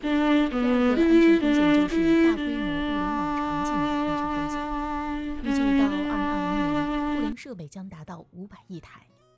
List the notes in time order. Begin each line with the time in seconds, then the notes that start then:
0.03 D4
0.51 B3
0.96 E4
1.40 D4
1.91 E4
2.36 D4
5.45 C#4
5.90 D4